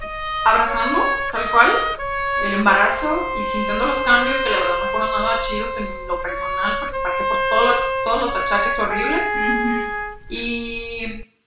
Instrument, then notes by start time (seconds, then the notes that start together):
oboe
0.00 D#5
0.67 C#5
1.34 D#5
1.98 C#5
2.66 C5
6.27 C#5
6.92 C5
8.26 C#5
8.88 G#4